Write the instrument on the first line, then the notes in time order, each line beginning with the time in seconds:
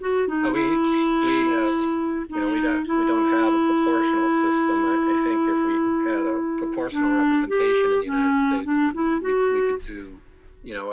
clarinet
0.00 F#4
0.28 D#4
0.52 E4
2.29 D#4
2.85 E4
6.91 D4
7.47 G4
8.04 C#4
8.63 D4
8.93 E4
9.20 F#4